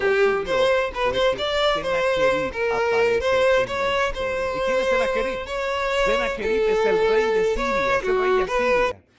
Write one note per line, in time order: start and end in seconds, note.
0.00 0.45 G4
0.45 0.91 C5
0.94 1.12 B4
1.12 1.35 C5
1.37 1.82 D5
1.82 2.51 C5
2.53 3.20 A#4
3.20 3.66 C5
3.67 4.12 C#5
4.14 5.46 C5
5.46 6.38 C#5
6.42 7.56 A4
7.56 8.02 C#5
8.03 8.47 F#4
8.47 8.92 B4